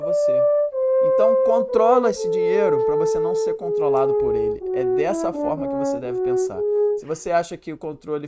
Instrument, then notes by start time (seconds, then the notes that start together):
horn
0.00 D5
0.72 C5
1.68 B4
2.16 A4
3.59 G#4
4.60 F#4
5.07 E4
5.32 D4
5.54 C#4
6.03 F#4
6.54 G#4